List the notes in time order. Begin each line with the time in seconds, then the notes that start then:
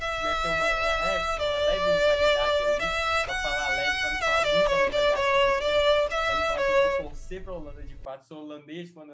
0.00 E5
1.39 D5
2.79 E5
3.28 F#5
4.21 E5
4.43 D5
4.66 C#5
4.92 D5
5.15 C#5
5.60 D5
6.10 E5
6.56 C#5